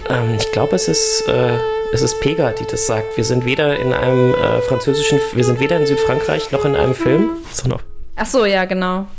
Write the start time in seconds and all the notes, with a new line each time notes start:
0.00 A4
3.71 B4
4.85 A4
5.38 G#4
5.56 A4
6.52 G#4
6.98 E4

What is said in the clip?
Ähm, ich glaube, es ist. Äh, es ist Pega, die das sagt. Wir sind weder in einem äh, französischen, wir sind weder in Südfrankreich noch in einem Film. Noch. Ach so, ja, genau.